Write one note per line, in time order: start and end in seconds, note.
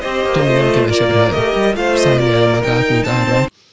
0.00 0.25 C4
0.00 0.46 G4
0.00 0.88 C5
0.00 0.87 D#5
0.25 0.46 A#3
0.46 0.88 A3
0.46 1.33 F4
0.88 1.31 A#3
0.88 1.75 A#4
0.88 1.31 D5
1.31 1.54 A3
1.31 1.75 G4
1.31 1.75 D#5
1.55 1.75 G3
1.75 2.19 A3
1.75 2.62 F4
1.75 2.19 C5
1.75 1.97 F5
1.97 2.18 D#5
2.18 2.63 A#3
2.18 3.06 A#4
2.18 2.61 D5
2.62 3.06 D#4
2.62 3.49 D#4
2.62 3.03 G5
3.03 3.49 C4
3.03 3.49 C5
3.03 3.47 A5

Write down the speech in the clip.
Tomi nem kevesebbre szánja el magát, mint arra